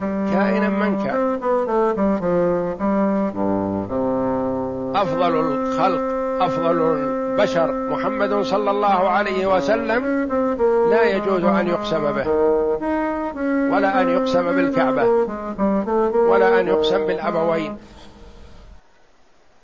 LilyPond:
\new Staff \with { instrumentName = "bassoon" } { \time 4/4 \tempo 4 = 108 g2 c'8 b8 a8 g8 | f4 g4 g,4 c4~ | c4 c'2.~ | c'1 |
gis4 cis4 cis'8 c'8 ais4 | gis8 g8 gis4 dis4 dis'4 | cis'4 c'4 cis'8 c'8 ais8 gis8 | g8 a8 ais4 dis4 gis4 | }